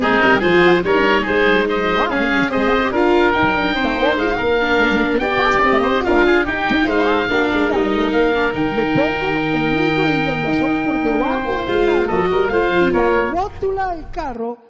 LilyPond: <<
  \new Staff \with { instrumentName = "oboe" } { \time 4/4 \tempo 4 = 144 gis'8 ais'8 c''4 cis''4 c''4 | dis''4 f''4 dis''4 f''4 | g''2 f''2~ | f''8 g''4 dis''4 f''4 g''8~ |
g''8 f''2 dis''4 f''8~ | f''8 g''2.~ g''8~ | g''1 | f''4 dis''4 f''4 cis''4 | }
  \new Staff \with { instrumentName = "oboe" } { \time 4/4 dis'4 gis'4 ais'4 gis'4 | c''4 gis'4 c''4 ais'4~ | ais'4 c''4. ais'4.~ | ais'8 d''4. c''8 ais'8 gis'8 g'8~ |
g'8 c''4 ais'2~ ais'8~ | ais'1~ | ais'2. c''4~ | c''4 a'8 ais'8 c''4 ais'4 | }
  \new Staff \with { instrumentName = "viola" } { \time 4/4 c'4 f'4 dis'2~ | dis'4 cis'4 gis'8. g'16 f'4 | dis'2. d'4~ | d'8 g'2 f'4 dis'8~ |
dis'4. d'4 dis'4. | d'8 dis'2.~ dis'8~ | dis'1 | f'4 fis'4 f'2 | }
  \new Staff \with { instrumentName = "tuba" } { \time 4/4 gis8 g8 f4 g4 gis4~ | gis4 cis'4 c'4 d'4 | dis'8 d'8 c'8 ais8 gis8 ais4.~ | ais8 b4 c'4 d'4 dis'8~ |
dis'8 gis4 ais8 gis8 g4 ais8~ | ais8 dis2.~ dis8~ | dis4 dis'4. d'8 c'8 ais8 | gis4 f8 g8 a8 f8 ais4 | }
>>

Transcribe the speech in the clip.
donde yo parqueo la microbús me, me bajo y mi esposa pregunta obvia, me dice, ¿qué le pasa? ¿Para dónde va? Yo me bajo del carro me pongo en mis rodillas, me asomo por debajo del carro y la rótula del carro